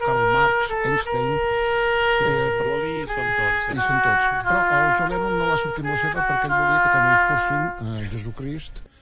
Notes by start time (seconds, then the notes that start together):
0.00 A#4
0.68 A4
1.05 A#4
3.07 G#4
3.75 F#4
4.43 F4
5.10 A#4
5.83 G#4
6.15 F#4
6.48 F4